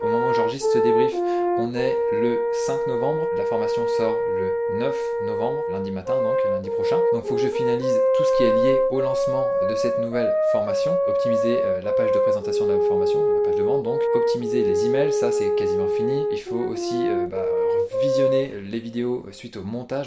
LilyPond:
\new Staff \with { instrumentName = "horn" } { \time 4/4 \tempo 4 = 104 ais'4 a'4 f'4 ais'4~ | ais'1~ | ais'2~ ais'8 c''4 ais'8~ | ais'8 gis'8 ais'8 c''2 cis''8~ |
cis''4. dis''4 cis''4.~ | cis''8 c''4 gis'2~ gis'8 | ais'4 gis'2.~ | gis'8 fis'8 f'4 ais'4 c''4 | }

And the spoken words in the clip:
Au moment où j'enregistre ce débrief, on est le 5 novembre. La formation sort le 9 novembre, lundi matin donc, lundi prochain. Donc, faut que je finalise tout ce qui est lié au lancement de cette nouvelle formation. Optimiser euh, la page de présentation de la formation, la page de vente donc. Optimiser les emails, ça c'est quasiment fini. Il faut aussi euh, bah, visionner les vidéos suite au montage.